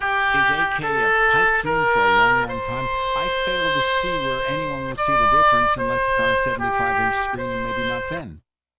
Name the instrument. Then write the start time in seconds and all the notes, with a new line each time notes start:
oboe
0.00 G4
0.82 A4
1.64 A#4
2.48 C5
4.97 D5
5.77 C5
6.58 G4
7.37 C5